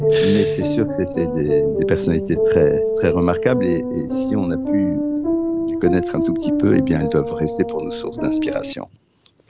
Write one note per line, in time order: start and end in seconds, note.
0.00 0.58 A3
0.60 0.86 D4
0.86 1.14 C#4
1.14 1.43 B3
1.47 1.73 A3
1.73 2.31 G3
2.34 3.50 A3
3.50 4.09 B3
4.09 4.64 C4
4.64 5.23 D4
5.23 5.82 E4
5.84 6.14 F4
6.14 6.41 E4
6.41 6.70 D4
6.70 6.99 C4
7.00 8.16 A#3
8.17 8.44 D#4
8.44 8.73 C#4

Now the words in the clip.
Mais c'est sûr que c'était des, des, personnalités très, très remarquables et, et, si on a pu les connaître un tout petit peu, eh bien, elles doivent rester pour nous source d'inspiration.